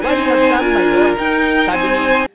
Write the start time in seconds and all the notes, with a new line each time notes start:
0.00 C4 D#4 C5 G#5
0.57 D4 F4 A#4
1.16 D#4 G5
1.71 C4 C5 G#5